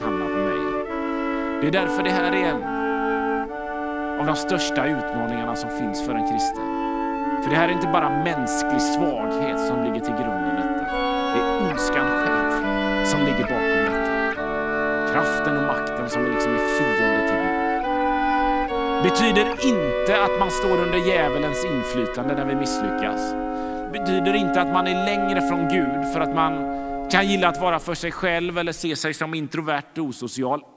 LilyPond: <<
  \new Staff \with { instrumentName = "flute" } { \time 4/4 \tempo 4 = 69 d''4 e''4 fis''4 g''4 | fis''2. g''8 a''8~ | a''4 g''8 fis''4 e''4 fis''8~ | fis''4. d''4 e''4.~ |
e''8 d''2. e''8 | fis''8 g''4 fis''4 d''4 dis''8~ | dis''4. fis''2 f''8~ | f''1 | }
  \new Staff \with { instrumentName = "oboe" } { \time 4/4 a'1~ | a'1~ | a'1~ | a'8 cis''4 fis'4 b'4 a'8 |
g'8 fis'2 a'4.~ | a'8 b'4 cis''4 b'4.~ | b'4. gis'2~ gis'8~ | gis'1 | }
  \new Staff \with { instrumentName = "clarinet" } { \time 4/4 fis'4 e'4 d'4 cis'4 | d'2.~ d'8 e'8~ | e'16 d'16 e'4 d'4 cis'4 d'8~ | d'8 cis'4 d'2 cis'8~ |
cis'8 a2 fis'4 e'8~ | e'8 d'4 cis'4 fis'4.~ | fis'4. dis'2 cis'8~ | cis'1 | }
  \new Staff \with { instrumentName = "bassoon" } { \time 4/4 d'4 cis'4 b4 a4 | d'2.~ d'8 cis'8~ | cis'4. d'4 a4 d'8 | cis'8 b8 ais8 b8 a8 g4 a8~ |
a8 d2 d'4 cis'8~ | cis'8 b4 ais4 b4.~ | b4. c'2 cis'8~ | cis'2 cis2 | }
>>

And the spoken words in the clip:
hamnar på mig. Det är därför det här är en av de största utmaningarna som finns för en kristen. För det här är inte bara mänsklig svaghet som ligger till grunden detta. Det är ondskan själv som ligger bakom detta. Kraften och makten som är liksom är fiende till Gud. Det betyder inte att man står under djävulens inflytande när vi misslyckas. Det betyder inte att man är längre från Gud för att man kan gilla att vara för sig själv eller se sig som introvert och osocial.